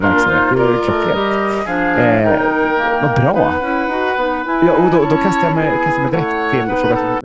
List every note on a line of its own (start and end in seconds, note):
0.00 0.53 A#2
0.00 0.25 D4
0.00 0.57 F4
0.00 0.27 A#4
0.27 0.54 D#4
0.27 0.55 C5
0.53 0.81 A#3
0.53 1.09 F4
0.53 1.64 A#4
0.53 1.13 D5
0.87 1.13 A3
1.12 1.66 G3
1.12 1.66 G4
1.12 1.66 D#5
1.64 2.21 F3
1.64 2.22 D4
1.64 2.20 G#4
1.64 2.22 F5
2.22 3.32 D#3
2.22 2.75 D#4
2.22 3.34 A#4
2.22 3.33 G5
2.75 3.31 A#3
3.31 3.60 B3
3.31 3.58 D#4
3.31 5.00 B4
3.31 4.45 F#5
3.60 3.87 C#4
3.60 3.89 E4
3.87 4.15 D#4
3.87 4.17 F#4
4.16 4.44 B3
4.16 4.44 D#4
4.44 6.65 E4
4.44 4.71 E4
4.44 5.01 G#5
4.71 4.98 D#4
5.00 5.57 C#4
5.00 5.55 C#5
5.00 5.55 A5
5.55 6.11 B3
5.55 6.11 G#4
5.55 6.10 G#5
6.11 6.66 A3
6.11 6.67 C#5
6.11 7.21 F#5
6.65 7.21 B3
6.65 7.20 D#4
6.65 6.94 B4
6.94 7.21 A4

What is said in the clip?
verksamhet. Det är ju klockrent. Eh, vad bra. Ja, och då, då kastar, jag mig, kastar jag mig direkt till frågan.